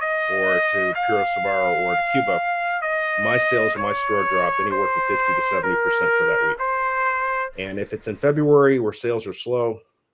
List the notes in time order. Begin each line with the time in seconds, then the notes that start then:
0.00 D#5
0.95 F5
2.81 D#5
3.76 C#5
4.70 C5
5.62 A#4
6.58 C5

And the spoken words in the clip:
or to Puro Cigar or to Cuba, my sales in my store drop anywhere from 50 to 70 percent for that week. And if it's in February where sales are slow,